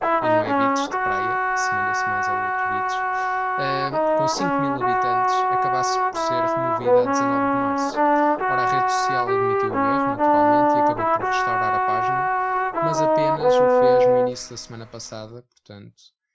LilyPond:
\new Staff \with { instrumentName = "trombone" } { \time 4/4 \tempo 4 = 134 e'8 dis'8 cis'4 fis'2~ | fis'1~ | fis'8. dis'4 cis'4 fis'4~ fis'16~ | fis'4.~ fis'16 e'4. b8 cis'16~ |
cis'4.~ cis'16 d'4 fis'4~ fis'16~ | fis'8. g'4 cis'4 d'4~ d'16~ | d'8 e'8 fis'2.~ | fis'8 e'8 dis'4 b2 | }